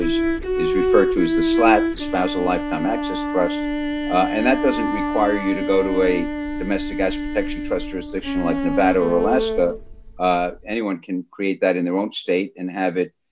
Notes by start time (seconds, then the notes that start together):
0.00 E4
0.43 F#4
1.16 E4
1.99 D4
8.23 C#4
8.98 A3